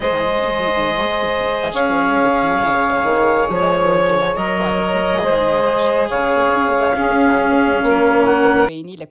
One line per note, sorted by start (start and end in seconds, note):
0.00 1.73 G#3
0.00 4.36 G#4
0.00 1.72 C5
0.00 1.73 D#5
1.72 2.60 C#4
1.72 5.20 C#5
1.72 3.48 F5
2.61 3.03 C#3
3.03 3.47 D#3
3.49 4.36 F3
3.49 4.35 C#5
4.35 5.22 F#3
4.35 5.18 A#4
4.35 6.09 D#5
5.18 6.09 G#3
5.18 6.92 G#4
5.18 6.08 C5
6.08 6.97 C#3
6.08 6.95 C#5
6.08 8.25 F5
6.94 8.68 C#4
6.94 7.82 C#4
6.94 7.82 G#4
7.82 8.69 A#3
7.82 8.69 A#4
8.25 8.68 F#5